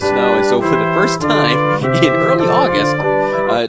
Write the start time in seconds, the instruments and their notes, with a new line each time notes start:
0.00 tuba G3, trombone D4, horn G4, trumpet B4
0.60 tuba E3, trombone E4, trumpet C5
1.19 tuba D3, trombone F4, horn A4, trumpet D5
1.50 horn B4
1.80 tuba C3, trombone G4, horn C5, trumpet E5
2.09 tuba E3
2.38 tuba F3, trombone A4, trumpet D5
2.67 tuba D3, trombone F4
3.00 tuba G3, trombone D4, horn B4
3.32 trombone E4
3.46 trombone F4